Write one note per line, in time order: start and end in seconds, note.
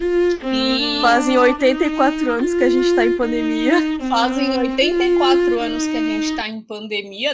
0.00 0.39 F4
0.42 0.79 C4
0.79 1.58 D4
1.58 2.38 D#4
2.39 3.19 F4
3.22 3.99 D#4
3.99 4.79 C4
4.80 5.58 F4
5.58 6.38 D#4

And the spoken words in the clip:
E Fazem 84 anos que a gente tá em pandemia. fazem 84 anos que a gente tá em pandemia.